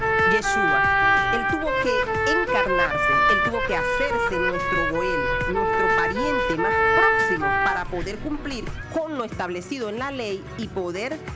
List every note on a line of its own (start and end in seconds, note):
0.00 0.41 A4
0.42 1.66 G4
1.66 1.85 C5
1.85 2.06 B4
2.06 2.47 A4
2.47 2.67 B4
2.67 2.87 C5
2.89 3.51 D5
3.52 3.68 C5
3.68 4.09 B4
4.09 4.30 A#4
4.32 4.52 B4
4.52 4.93 C#5
4.93 5.53 B4
5.53 6.14 A4
6.14 6.55 B4
6.57 7.39 A4
7.40 7.81 G4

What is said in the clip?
Yeshua. Él tuvo que encarnarse, Él tuvo que hacerse nuestro Goel, nuestro pariente más próximo para poder cumplir con lo establecido en la ley y poder